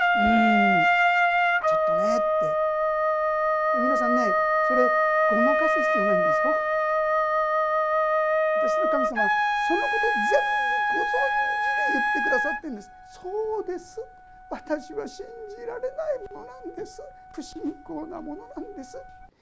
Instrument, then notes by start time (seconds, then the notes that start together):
trumpet
0.00 F5
1.62 D#5
9.15 G#5
12.61 F#5